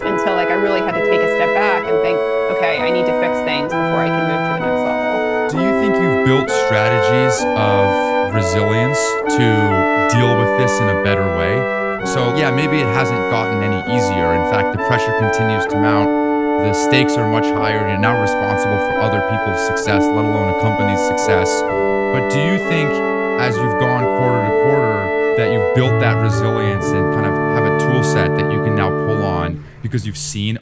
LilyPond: <<
  \new Staff \with { instrumentName = "trumpet" } { \time 4/4 \tempo 4 = 65 b'4 e''4 fis''2 | g''4 fis''4 e''4 fis''4 | g''4 e''4 fis''8 e''8 d''4 | e''4 fis''2. |
a''8 g''8 fis''2~ fis''8 g''8~ | g''4. fis''2 e''8~ | e''4. d''8 e''2~ | e''8 d''2.~ d''8 | }
  \new Staff \with { instrumentName = "horn" } { \time 4/4 gis'4 b'4 cis''4 b'4~ | b'4. a'8 g'4 c''4 | b'4 a'2 b'4~ | b'4 ais'2 b'4 |
a'2.~ a'8 b'8~ | b'4 a'4. b'4.~ | b'8 a'4. b'8 a'4.~ | a'8 g'8 fis'2. | }
  \new Staff \with { instrumentName = "trombone" } { \time 4/4 e'2. dis'4 | e'4 dis'4 e'4 a'4 | d'4 e'4 d'2 | g'4 cis'2 d'4 |
e'4 d'2.~ | d'8 e'4 d'2~ d'8~ | d'8 cis'4 d'2 b8 | cis'4 a2. | }
  \new Staff \with { instrumentName = "tuba" } { \time 4/4 e'4 gis4 a4 b4 | e4 b4 c'4 a4 | b4 cis'4 d'4 g4~ | g4 fis2 b4 |
cis'4 d'2 cis'8 b8~ | b8 cis'4 d'8 cis'8 b8 a8 g8~ | g4. fis8 g8 a4. | a,4 d2. | }
>>